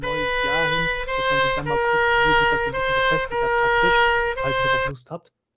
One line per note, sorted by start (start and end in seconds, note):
0.02 1.07 B4
1.07 1.61 C5
1.65 2.72 A#4
2.72 3.27 C5
3.30 4.35 A#4
4.35 4.90 C5